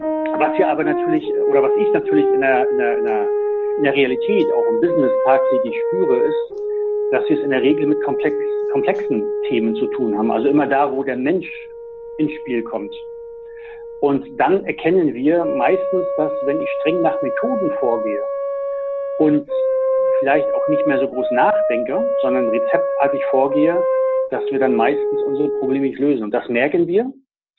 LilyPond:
\new Staff \with { instrumentName = "horn" } { \time 4/4 \tempo 4 = 74 dis'4 f'8 gis'4 g'8 gis'4~ | gis'4 ais'4 c''4 ais'4 | gis'1~ | gis'2 ais'2~ |
ais'2. cis''4~ | cis''1 | c''4 cis''4 dis''4 cis''4~ | cis''4 c''4 gis'2 | }